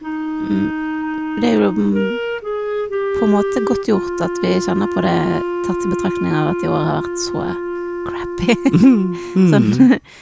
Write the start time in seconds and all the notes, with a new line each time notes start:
0.00 D#4
1.92 A#4
2.41 G#4
2.89 G4
3.88 F4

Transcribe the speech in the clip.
mm, Det er jo mm, på en måte godt gjort at vi kjenner på det, tatt i betraktning av at i år har vært så crappy. Mm. sånn,